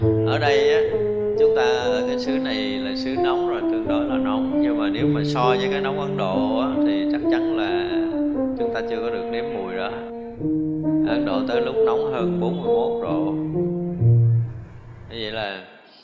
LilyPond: \new Staff \with { instrumentName = "tuba" } { \time 4/4 \tempo 4 = 133 a,4 a4 gis4 a4 | b4 c'2 f'4 | e'8 d'8 c'4 d'4 d4 | g2 c'4 d'4 |
e'4 f'8 e'8 d'8 c'8 ais4~ | ais2. dis4 | dis'8 d'8 c'8 ais8 a4 f4 | ais4 dis4 f4 ais,4 | }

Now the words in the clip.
ở đây á, chúng ta ở cái xứ này là xứ nóng rồi tương đối là nóng. Nhưng mà nếu mà so với cái nóng ấn độ á, thì chắc chắn là chúng ta chưa có được nếm mùi đó. Ở ấn độ tới lúc nóng hơn 41 độ. Như vậy là